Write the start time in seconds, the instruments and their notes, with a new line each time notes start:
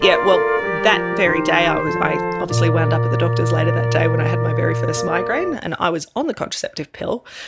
0.00 tuba A#3, trombone F4, horn A#4, trumpet D5
0.30 tuba A3
0.62 tuba G3, trombone G4
0.91 tuba F3
1.25 tuba D#3, trumpet C5
1.85 tuba F3, trombone F4, horn A4
2.47 tuba A#2, horn A#4, trumpet D5
4.94 tuba A#3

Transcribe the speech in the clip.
Yeah. Well, that very day, I was I obviously wound up at the doctor's later that day when I had my very first migraine, and I was on the contraceptive pill,